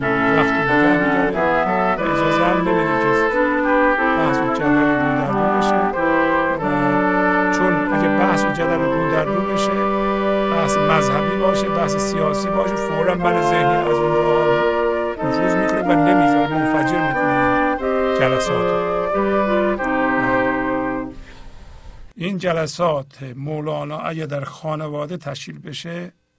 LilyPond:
<<
  \new Staff \with { instrumentName = "flute" } { \time 4/4 \tempo 4 = 91 e''4 fis''4 e''4 d''4 | c''4 b'4 a'2 | g'4 c''4 d''2 | b'4 c''4 d''2~ |
d''1 | f''4 d''2 dis''4 | f''4 g''2 dis''4 | d''2 c''2 | }
  \new Staff \with { instrumentName = "oboe" } { \time 4/4 a'2 gis'8 a'8 b'4 | a'4. g'4 fis'16 e'16 fis'4 | d'4 g'4 a'2 | g'4. a'8 b'2~ |
b'2. ais'4 | c''4 ais'2 a'4 | ais'4. c''8 d''4 c''4~ | c''4 b'4 g'2 | }
  \new Staff \with { instrumentName = "clarinet" } { \time 4/4 cis'4 d'8 cis'8 b4 e'4~ | e'4 d'4 e'4 d'8 c'8 | b4 e'4 d'2~ | d'4 e'4 g'2~ |
g'1 | f'2. dis'4 | d'4 dis'4 d'4 g'4 | gis'4 g'8 f'8 dis'2 | }
  \new Staff \with { instrumentName = "bassoon" } { \time 4/4 a,4 d4 e8 fis8 gis4 | a4 b4 c'4 d'4 | g4 e4 fis2 | g4 c4 g2~ |
g1 | a4 ais2 c'4 | d'4 dis'4 b4 c'4 | f4 g4 c2 | }
>>